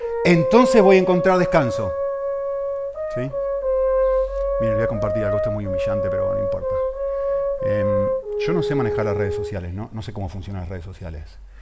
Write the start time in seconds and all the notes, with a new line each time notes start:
0.00 A#4
0.33 C5
0.99 C#5
2.94 D#5
3.29 C#5
3.62 C5
4.27 C#5
4.92 D#5
5.62 C#5
6.61 C5
6.92 C#5
7.58 C5
8.22 G#4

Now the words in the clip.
entonces voy a encontrar descanso. ¿Sí? Miren, voy a compartir algo, esto es muy humillante, pero no importa. Em, yo no sé manejar las redes sociales, ¿no? no sé cómo funcionan las redes sociales,